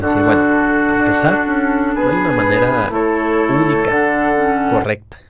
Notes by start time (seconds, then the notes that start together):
0.00 D3 D4 F#4 A4
0.98 D4
1.46 C#4
1.94 B3 G#4 B4
2.89 A3 E4 A4 C#5
3.88 D3 D4 F#5
4.36 C#4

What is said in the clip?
decir, bueno, para empezar, no hay una manera única correcta